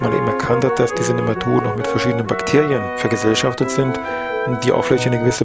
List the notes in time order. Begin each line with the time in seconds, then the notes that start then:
0.00 C#4 F4 G#4 C#5
0.26 C4
0.43 A#3 A#4
0.67 F#4
0.87 G#4 B4
0.94 F3
1.34 F#3 F#4 A#4
1.59 G#3 B4
1.78 A#3 C#4 C#5 F#5
2.24 F#3 F#4 A#4 E5
2.68 B3 B4 D#5
3.58 C4 E4 G4 E5
3.83 A4 F#5
4.03 B3 B4 G5
4.29 A3
4.51 B3 F#5
4.95 B2 D#4
5.17 A4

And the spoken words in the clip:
man eben erkannt hat, dass diese Nematoden noch mit verschiedenen Bakterien vergesellschaftet sind, die auch vielleicht eine gewisse